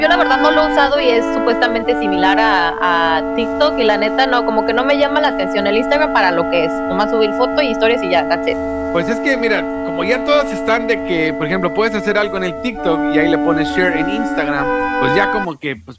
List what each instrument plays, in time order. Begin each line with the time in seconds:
0.00 bassoon B3, clarinet D4, oboe B4, flute G5
0.91 bassoon C#4, clarinet E4, oboe A4, flute E5
1.82 bassoon D4, clarinet D4, flute F#5
2.72 bassoon A3, clarinet C#4, flute E5
12.72 bassoon D4, clarinet D4, flute F#5
13.67 bassoon C#4
14.54 bassoon B3, oboe B4, flute G5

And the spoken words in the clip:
Yo la verdad no lo he usado y es supuestamente similar a, a TikTok. Y la neta, no, como que no me llama la atención el Instagram para lo que es. Nomás subir foto y historias y ya, that's it. Pues es que, mira, como ya todas están de que, por ejemplo, puedes hacer algo en el TikTok y ahí le pones share en Instagram, pues ya como que, pues,